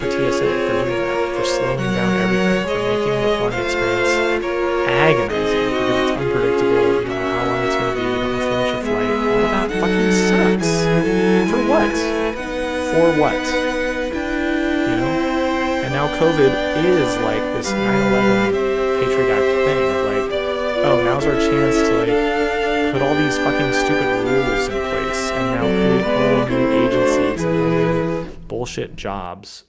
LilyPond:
<<
  \new Staff \with { instrumentName = "violin" } { \time 4/4 \tempo 4 = 68 cis''2 fis''4 dis''4 | f''4 cis''4 dis''4 gis'4 | e''4 dis''4 e''4 fis''4 | gis''2 fis''2 |
g''1 | f''4 e''2 d''4 | e''4 f''4 g''4. f''8 | e''4 d''4 c''4 b'4 | }
  \new Staff \with { instrumentName = "violin" } { \time 4/4 gis'4 ais'8 c''8 cis''2 | c''4 ais'4 gis'8 fis'8 f'4 | fis'2 gis'4 a'4 | gis'8 a'8 b'2.~ |
b'4 c''4 d''2 | b'4 c''2 d''4 | a'2 g'2~ | g'4 a'8 b'8 e'8 fis'8 gis'4 | }
  \new Staff \with { instrumentName = "viola" } { \time 4/4 f'2 ais'4 gis'4 | f'2 dis'4 cis'4~ | cis'4 b2 dis'4 | e'2 dis'2 |
e'2 d'2 | g'2.~ g'8 f'8 | e'4 d'2. | c'4. b8 c'8 d'8 e'4 | }
  \new Staff \with { instrumentName = "cello" } { \time 4/4 cis'8 c'8 ais4 fis4 gis4 | a4 ais4 c'4 cis'4 | ais4 b4 gis4 fis4 | e8 fis8 gis8 a8 b2 |
d'4 c'4 b2 | g4 c'2 b4 | cis'4 d'4 b2 | c'4 fis8 gis8 a4 e4 | }
>>